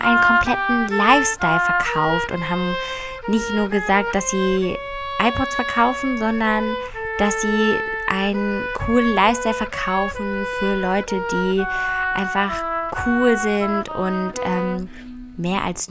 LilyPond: \new Staff \with { instrumentName = "oboe" } { \time 4/4 \tempo 4 = 130 f'4 g'4 a'4 f'4 | ais'4 c''2 ais'4 | gis'8 ais'8 c''4 cis''2~ | cis''2 b'4 a'4~ |
a'2 b'4 cis''4 | b'4 cis''4 b'2 | ais'4 fis'2 e'4 | fis'4. e'8 dis'4 b4 | }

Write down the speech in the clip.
einen kompletten Lifestyle verkauft und haben nicht nur gesagt, dass sie iPods verkaufen, sondern dass sie einen coolen Lifestyle verkaufen für Leute, die einfach cool sind und ähm, mehr als